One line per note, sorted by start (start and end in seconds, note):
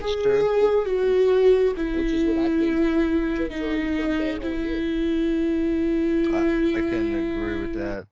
0.00 0.85 G#4
0.85 1.73 F#4
1.76 3.49 E4
3.49 4.38 D#4
4.42 7.95 E4